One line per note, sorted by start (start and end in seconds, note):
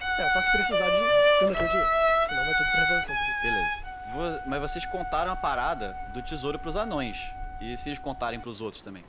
0.00 0.71 F#5
0.71 1.48 D5
1.53 2.28 E5
2.28 3.05 F#5
3.08 3.83 G#5
3.83 8.43 F#5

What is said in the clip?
É, só se precisar de prometer o dinheiro. Senão vai tudo pra revolução. Beleza. Mas vocês contaram a parada do tesouro pros anões. E se eles contarem pros outros também?